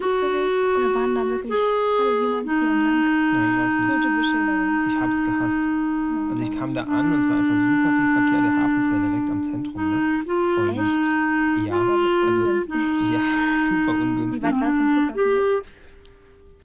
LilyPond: \new Staff \with { instrumentName = "clarinet" } { \time 4/4 \tempo 4 = 123 fis'2. gis'4~ | gis'4 dis'2.~ | dis'1~ | dis'2 d'2~ |
d'1 | dis'4 f'4 dis'2 | f'2 dis'2~ | dis'4. d'16 c'16 d'4 g'4 | }